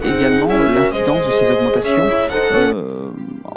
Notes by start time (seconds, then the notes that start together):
0.00 C4 D#4 G#4 F#5
0.48 C#4 E4 E5
0.70 F#4 A#4
0.91 G#3 G#4 C5 D#5
1.83 C#4 C#5 E5
2.07 E4
2.29 D#4 A4 C5 F#5
2.48 C#4 C#5